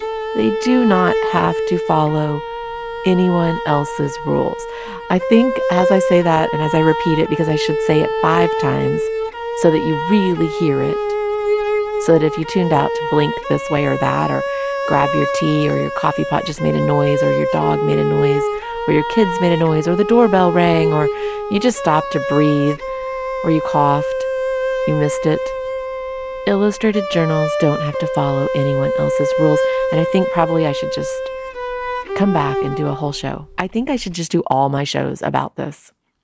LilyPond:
\new Staff \with { instrumentName = "violin" } { \time 4/4 \tempo 4 = 58 a'2 ais'2~ | ais'4 c''4 ais'4 a'4~ | a'4 ais'4 gis'2 | ais'4 cis''2. |
c''4 gis'4 ais'4 gis'4~ | gis'4 cis''4 c''2~ | c''2 d''4 c''4~ | c''2~ c''8 b'8 g'4 | }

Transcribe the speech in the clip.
They do not have to follow anyone else's rules. I think as I say that and as I repeat it, because I should say it five times so that you really hear it, so that if you tuned out to blink this way or that, or grab your tea, or your coffee pot just made a noise, or your dog made a noise, or your kids made a noise, or the doorbell rang, or you just stopped to breathe, or you coughed, you missed it. Illustrated journals don't have to follow anyone else's rules. And I think probably I should just come back and do a whole show. I think I should just do all my shows about this.